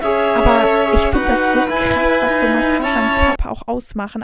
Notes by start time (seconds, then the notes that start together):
0.00 C#4 G#4 C#5 E5
0.59 A4
0.87 G#4
1.11 D#4 F#4 B4 F#5
1.67 E4 G#5
2.27 D#4
2.81 C#4 C#5 A5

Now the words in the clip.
Aber ich finde das so krass, was so Massagen am Körper auch ausmachen.